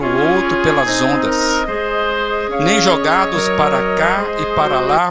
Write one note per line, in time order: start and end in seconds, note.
0.00 0.82 C#4
0.00 0.82 F4
0.00 1.24 G#4
0.00 0.82 C#5
0.82 1.67 C4
0.82 1.65 D#4
0.82 2.51 D#5
1.24 1.66 A#4
1.67 2.48 G#3
1.67 3.33 G#4
1.67 2.50 C5
2.48 3.31 C#4
2.48 4.16 C#5
2.48 2.91 F5
2.91 4.98 D#5
3.32 4.15 F#3
3.32 4.16 A#4
4.15 4.98 G#3
4.15 4.58 G#4
4.15 4.98 C5
4.59 4.98 F#4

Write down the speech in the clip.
o outro pelas ondas nem jogados para cá e para lá